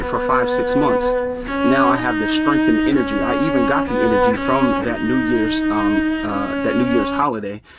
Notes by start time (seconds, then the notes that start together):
0.00 B3
1.47 C#4
1.95 D#4
2.94 C#4
3.86 B3
4.35 C#4
4.84 D#4
6.29 C#4